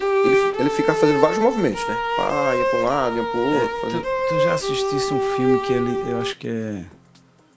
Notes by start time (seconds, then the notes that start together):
0.00 G4
0.53 A4
1.73 A#4
2.29 C5
2.90 A#4
4.03 C5
4.60 G4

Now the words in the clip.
ele, ele ficava fazendo vários movimentos, né? Pá, ia para um lado, ia para o outro. É, fazendo... tu, tu, já assistisse um filme que ele. Eu acho que é.